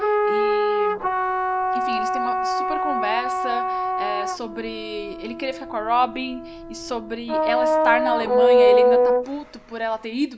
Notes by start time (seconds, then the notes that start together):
0.00 G#4
1.02 F#4
4.37 E4
7.28 D#4
8.27 B3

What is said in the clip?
E. Enfim, eles têm uma super conversa é, sobre ele querer ficar com a Robin e sobre ela estar na Alemanha. Ele ainda tá puto por ela ter ido